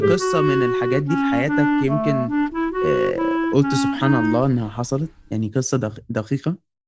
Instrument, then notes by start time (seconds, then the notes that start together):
clarinet
0.00 G4
0.18 F#4
1.04 C#4
1.45 D4
1.86 A3
2.27 D4
2.51 E4
2.71 F#4
3.13 E4
3.59 C#4
3.97 D#4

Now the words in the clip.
قصة من الحاجات دي في حياتك يمكن آه، قلت سبحان الله إنها حصلت؟ يعني قصة دق- دقيقة